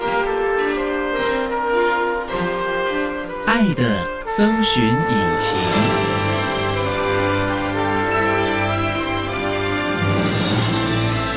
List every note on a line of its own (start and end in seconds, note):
0.00 0.25 A#4
0.25 0.75 A4
0.76 1.49 C5
1.49 2.24 A#4
2.29 3.28 C5
3.28 3.75 B4
3.75 4.25 C5
4.25 6.75 A4
6.75 7.74 B4
7.74 8.74 A4